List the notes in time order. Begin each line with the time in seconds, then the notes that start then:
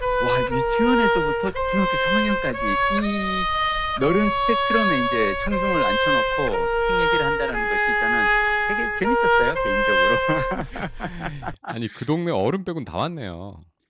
0.00 B4
0.50 A#4
1.55 C5
2.52 C#5
3.01 D#5
4.00 C#5
5.50 C5
6.52 A#4
7.52 G#4
9.03 A#4
9.54 C5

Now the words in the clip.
와, 유치원에서부터 중학교 3학년까지 이 넓은 스펙트럼에 이제 청중을 앉혀놓고 책 얘기를 한다는 것이 저는 되게 재밌었어요, 개인적으로. 아니, 그 동네 어른 빼곤 다 왔네요.